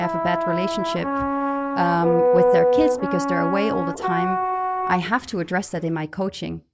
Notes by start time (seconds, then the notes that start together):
0.00 E4
1.01 C#4
1.99 B3
2.97 C#4
4.02 F#4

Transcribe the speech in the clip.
have a bad relationship um, with their kids because they're away all the time, I have to address that in my coaching.